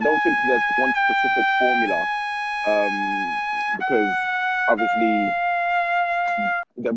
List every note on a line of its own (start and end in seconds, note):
0.00 0.94 G#5
0.94 1.87 G5
1.87 3.77 G#5
3.80 4.75 F#5
4.77 6.63 F5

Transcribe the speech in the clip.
don't think there's one specific formula, um, because obviously there'll